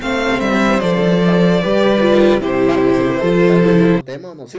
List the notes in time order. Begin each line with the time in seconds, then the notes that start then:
0.00 A3 C4 C5 F5
0.40 G3 E5
0.80 F3 A4 D5
1.62 G3 G4 B4
2.00 F4
2.40 C3 E4 G4 C5
3.20 F3 F4 A4
3.62 E4